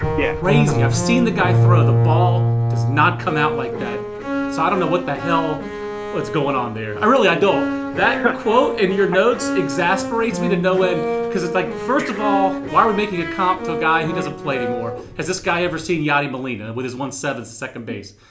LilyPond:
\new Staff \with { instrumentName = "double bass" } { \time 4/4 \tempo 4 = 128 dis4 d8 ais,8 f4 ais,4~ | ais,2. ais4 | gis4 cis'4 c'4 cis'4 | gis1 |
cis'4 c'4 ais4 gis4 | cis'4 c'4 f4 ais4~ | ais4 gis4 cis'4 dis'4 | e'4 ais4 fis4 b4 | }